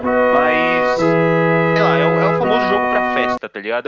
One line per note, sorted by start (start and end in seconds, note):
0.00 0.96 B3
0.00 0.99 F#4
0.00 3.36 B4
0.00 0.97 D#5
0.96 2.41 E3
0.96 2.43 G#4
0.96 2.42 E5
2.42 3.38 B3
2.42 3.38 F#4
2.42 3.38 D#5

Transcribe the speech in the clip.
Mas. Sei lá, é o, é o famoso jogo pra festa, tá ligado?